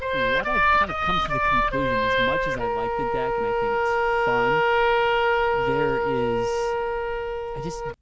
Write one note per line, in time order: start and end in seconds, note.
0.00 0.43 C5
0.44 0.86 D5
0.87 1.29 D#5
1.29 1.71 D5
1.71 2.57 C5
2.59 7.94 A#4